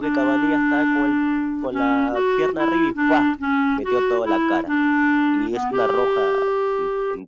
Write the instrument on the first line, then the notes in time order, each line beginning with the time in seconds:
clarinet
0.00 D4
1.71 C#4
2.11 F#4
2.54 E4
2.93 D4
3.38 C#4
3.82 F#4
4.22 E4
4.65 D4
5.51 B3
5.71 G4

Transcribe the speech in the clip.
que Cabanillas estaba con, el, con la pierna arriba y ¡fua! metió toda la cara. Y es una roja en,